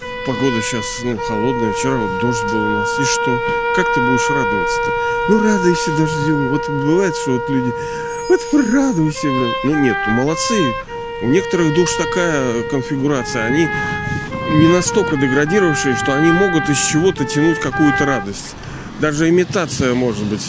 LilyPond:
\new Staff \with { instrumentName = "oboe" } { \time 4/4 \tempo 4 = 105 b'2 ais'2~ | ais'1~ | ais'1~ | ais'1 |
c''4 g'4 c''4 ais'4~ | ais'2. gis'4~ | gis'4 c''4 ais'8 gis'8 g'4~ | g'2 a'4 g'4 | }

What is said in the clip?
погода сейчас ну, холодная. Вчера вот дождь был у нас. И что? Как ты будешь радоваться-то? Ну радуйся дождю. Вот бывает, что вот люди. Вот радуйся, блин. Ну нет, ну молодцы. У некоторых душ такая конфигурация. Они не настолько деградировавшие, что они могут из чего-то тянуть какую-то радость даже имитация может быть.